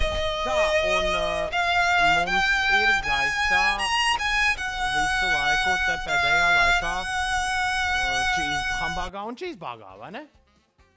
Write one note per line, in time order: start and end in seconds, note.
0.00 1.51 D#5
1.52 2.26 F5
2.26 3.02 G5
3.03 3.78 G#5
3.78 4.16 A#5
4.18 4.56 G#5
4.57 6.07 F#5
6.07 6.81 F5
6.81 9.09 F#5